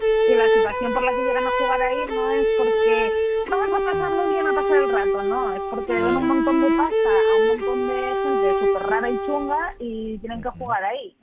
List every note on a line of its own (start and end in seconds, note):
0.00 0.69 A4
0.69 2.07 B4
2.09 3.47 A4
3.48 5.87 G4
5.87 6.21 F4
6.21 6.90 E4
6.90 7.59 A4
7.59 9.66 G4